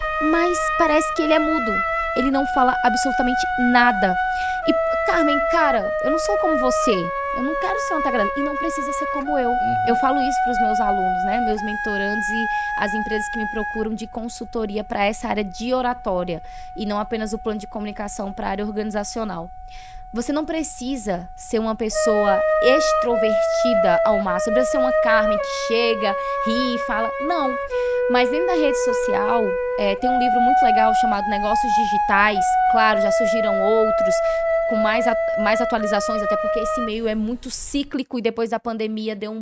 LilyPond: \new Staff \with { instrumentName = "flute" } { \time 4/4 \tempo 4 = 52 dis''4 e''4 fis''2 | e''4 dis''4 cis''2 | fis''2 gis''2 | fis''1~ |
fis''2. dis''4 | e''4 dis''4 cis''2 | b'2 fis''4 gis''4 | fis''8 e''2~ e''8 dis''4 | }